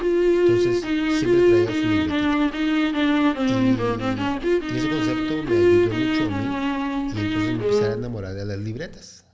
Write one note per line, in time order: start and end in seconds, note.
0.00 0.82 F4
0.82 1.24 D#4
1.24 1.66 F4
1.68 2.08 D#4
2.08 2.51 D4
2.53 2.93 D#4
2.93 3.34 D4
3.34 3.76 C4
3.78 3.99 A#3
3.99 4.17 C4
4.17 4.38 C#4
4.43 4.61 F4
4.61 5.45 D#4
5.48 5.90 F4
5.91 6.29 D#4
6.29 7.13 C#4
7.16 7.59 D#4
7.59 8.02 G#3